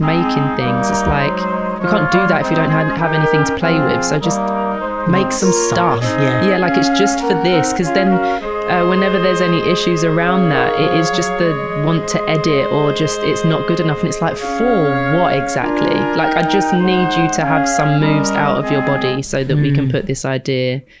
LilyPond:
<<
  \new Staff \with { instrumentName = "flute" } { \time 4/4 \tempo 4 = 100 gis'4 ais'4 c''4 cis''4 | c''4 ais'4 gis'4 ais'4 | c''4 cis''4 dis''4 f''4 | fis''4 f''4 dis''2~ |
dis''4 f''2 dis''4~ | dis''1 | f''2 gis''4 g''4 | fis''4 f''4 dis''2 | }
  \new Staff \with { instrumentName = "oboe" } { \time 4/4 dis'2. f'4 | dis'8 gis'8 g'4 f'4 dis'4~ | dis'4 ais'4 gis'2 | ais'4 gis'8 ais'8 c''2~ |
c''4 cis''2. | c''1 | cis''2 ais'2 | c''4 gis'4 ais'4 gis'4 | }
  \new Staff \with { instrumentName = "clarinet" } { \time 4/4 c'4 ais4 gis4. ais8 | c'8. cis'16 dis'8 cis'8 c'4 ais4 | gis8 c'8 f'4 dis'4 cis'4~ | cis'8 dis'8 f'8 fis'8 gis'2~ |
gis'1~ | gis'1~ | gis'2 f'4 dis'4~ | dis'4 cis'2 c'4 | }
  \new Staff \with { instrumentName = "bassoon" } { \time 4/4 gis4 g4 fis4 f8 g8 | gis4 dis4 f4 g4 | gis4 ais4 c'4 cis'4 | ais8 c'8 cis'4 gis2~ |
gis4 cis8 dis8 f8 fis8 gis4~ | gis1 | cis'2 d'4 dis'4 | gis4 cis'4 g4 gis4 | }
>>